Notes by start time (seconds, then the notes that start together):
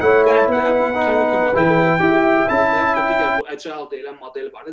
0.00 A3 E4 C#5 F#5
0.25 G#5
0.35 A5
0.47 B3 B4 F#5
0.94 D#4
1.54 E3 E4 G5
1.99 E4 G4 E5
2.47 C#4 E4 A5
2.94 G5